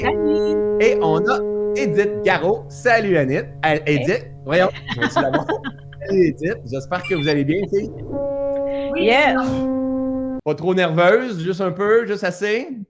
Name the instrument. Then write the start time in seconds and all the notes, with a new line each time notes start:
tuba
0.00 G#3
2.29 C#3
8.11 C#4
9.24 C4